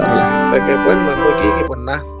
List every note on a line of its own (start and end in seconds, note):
0.00 0.86 G3
0.00 0.29 B3
0.00 0.54 D4
0.00 0.28 G4
0.28 0.57 C4
0.28 0.55 A4
0.55 1.12 D4
0.55 1.68 G4
0.55 1.11 B4
0.86 1.15 F#3
1.12 1.68 E3
1.12 1.68 E4
1.12 1.68 C5